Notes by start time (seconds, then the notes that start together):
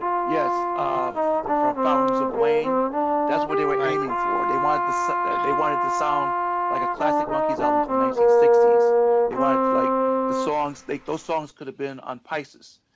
0.00 F4
1.14 D#4
1.47 D4
1.75 C4
2.35 A#3
2.62 C4
2.91 D4
3.49 G4
4.09 F4
6.98 D4
7.28 D#4
7.60 D4
7.87 C4
8.14 A#3
9.35 C4